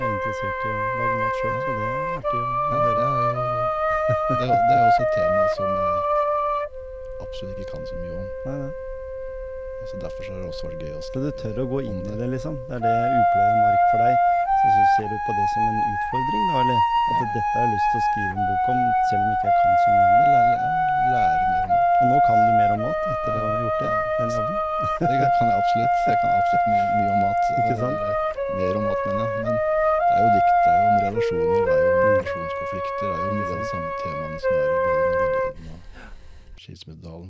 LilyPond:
\new Staff \with { instrumentName = "flute" } { \time 4/4 \tempo 4 = 54 c''2 d''4 dis''4 | f''8 dis''8 d''4 c''2~ | c''2.~ c''8 f''8~ | f''4 g''8 gis''4 ais''4 gis''8~ |
gis''8 fis''4 f''4 fis''4 f''8~ | f''8 dis''2 f''4.~ | f''4 dis''8 cis''4 dis''8 f''4 | ais'8 c''8 cis''2 c''4 | }